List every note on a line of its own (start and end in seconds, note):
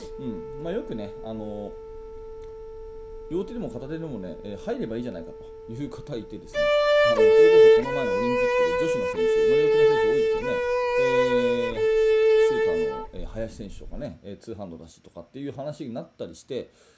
0.00 6.52 A4
6.54 7.17 D5
7.17 7.82 A4
7.83 9.14 B4
9.15 10.41 A4
10.41 11.72 B4
11.75 13.05 A4